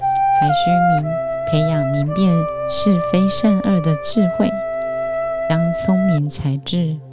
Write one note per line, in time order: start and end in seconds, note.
0.00 0.47 G5
0.47 0.99 F5
1.02 2.05 E5
2.07 4.12 D5
4.12 6.18 E5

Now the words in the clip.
还需明培养明辨是非善恶的智慧，将聪明才智